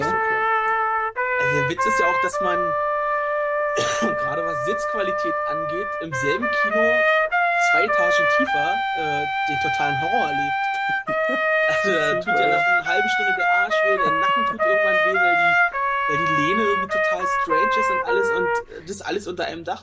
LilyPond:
\new Staff \with { instrumentName = "trumpet" } { \time 4/4 \tempo 4 = 103 a'2 b'4 c''4 | d''1~ | d''2~ d''8 c''8 d''8 dis''8~ | dis''8 f''4 d''4 g''4.~ |
g''2. dis''4~ | dis''4 f''4 fis''4 f''8 dis''8 | cis''4 dis''4 f''4 cis''4~ | cis''4 dis''8 cis''8 c''4 ais'4 | }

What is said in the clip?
echt okay. Also der Witz ist ja auch, dass man gerade was Sitzqualität angeht, im selben Kino zwei Etagen tiefer äh, den totalen Horror erlebt. Also da Super, tut ja ja. nach einer halben Stunde der Arsch weh, der Nacken tut irgendwann weh, weil die, weil die Lehne irgendwie total strange ist und alles und äh, das alles unter einem Dach.